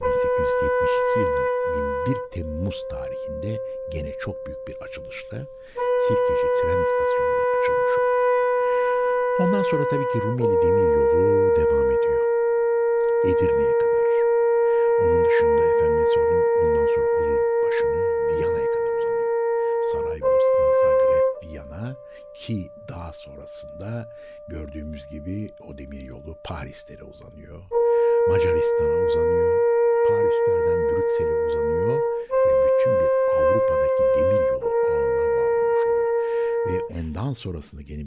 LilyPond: \new Staff \with { instrumentName = "horn" } { \time 4/4 \tempo 4 = 52 b'2 c''2~ | c''4 b'2.~ | b'4 ais'2.~ | ais'1~ |
ais'4. c''4 d''4.~ | d''1 | ais'1 | c''2 ais'2 | }